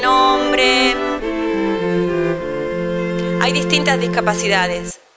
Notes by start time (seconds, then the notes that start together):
0.00 B3 D4 G4 D5
0.60 C4 E5
0.91 B3 D4
1.18 A3 E4 A4 C5
1.52 G3
1.78 F3 F4
2.07 E3 G4
2.38 D3 A3 F4
2.71 F3